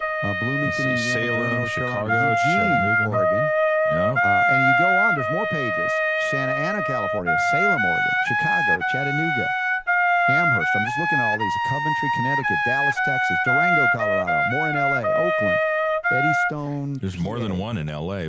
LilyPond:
\new Staff \with { instrumentName = "trumpet" } { \time 4/4 \tempo 4 = 116 dis''1 | f''2 dis''2 | f''2 dis''2~ | dis''2 f''4 fis''4 |
gis''4 fis''2 f''4~ | f''8 fis''8 gis''4 ais''2 | gis''4 fis''4 f''4 dis''8 f''8 | fis''8 f''8 dis''2 f''4 | }